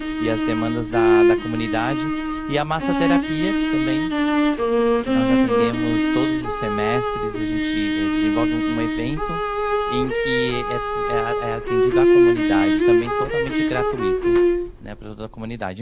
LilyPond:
\new Staff \with { instrumentName = "viola" } { \time 4/4 \tempo 4 = 131 dis'2 f'4 dis'4~ | dis'2 cis'4 dis'4~ | dis'4 d'4 ais4 c'4 | ais8 dis'4. gis'2 |
dis'1 | gis'2 ais'4 gis'4~ | gis'4. fis'8 f'4 dis'4 | f'8 gis'8 ais'8 dis'8 gis'8 fis'8 f'4 | }